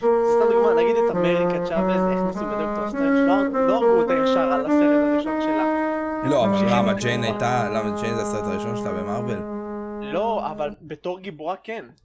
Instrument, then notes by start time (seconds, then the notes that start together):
bassoon
0.01 A#3
1.12 F3
1.75 F#3
2.34 G#3
2.92 C#4
3.52 C4
3.79 A#3
4.06 C4
4.66 D4
5.23 D#4
6.41 G3
6.98 G#3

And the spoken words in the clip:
זה סתם דוגמה נגיד את אמריקה צ'אבז הכניסו בדוקטור סטרנג' לא, לא הרגו אותה ישר על הסרט הראשון שלה. לא אבל למה ג'יין. הייתה למה ג'יין זה הסרט הראשון שלה במארוול לא אבל בתור גיבורה כן.